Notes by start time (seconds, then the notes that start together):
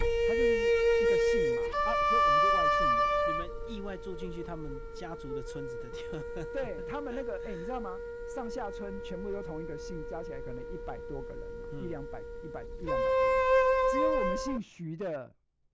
0.00 A#4
1.72 D5
3.43 A#4
12.87 C5